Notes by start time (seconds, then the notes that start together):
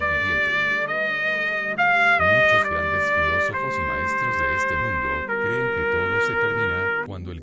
0.00 D5
0.87 D#5
1.77 F5
2.19 D#5
2.64 D5
3.53 C5
5.28 A#4